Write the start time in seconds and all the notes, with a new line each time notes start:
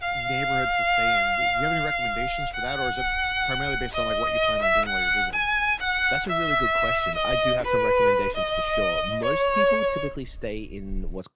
0.00 F5
2.53 F#5
3.93 D#5
4.62 E5
4.86 F#5
5.32 G#5
5.79 F#5
6.28 E5
7.14 D#5
7.64 B4
8.34 D#5
9.22 C#5